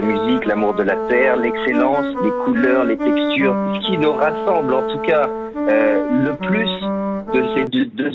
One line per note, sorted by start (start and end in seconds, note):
0.00 0.42 A3
0.43 0.85 G#3
0.86 1.70 A3
1.70 1.91 D4
1.91 2.12 C#4
2.14 2.53 B3
2.53 2.95 C#4
2.98 3.38 D4
3.38 3.81 G3
3.82 5.52 A3
5.53 6.38 D4
6.39 6.80 F#3
6.80 7.22 G3
7.26 7.67 A3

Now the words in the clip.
musique, l'amour de la terre, l'excellence, les couleurs, les textures. Ce qui nous rassemble en tout cas euh, le plus de ces deux,